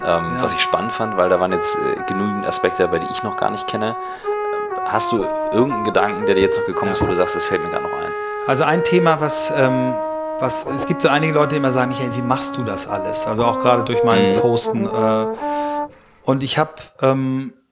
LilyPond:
\new Staff \with { instrumentName = "trombone" } { \time 4/4 \tempo 4 = 121 fis'2. gis'4 | fis'1~ | fis'8 gis'4 fis'8 f'8 dis'4 f'8 | gis'8 ais'4 gis'2~ gis'8~ |
gis'4. ais'4 dis'4.~ | dis'4. cis'2~ cis'8~ | cis'2 dis'4 c'4 | ais4. a16 g16 a4 d'4 | }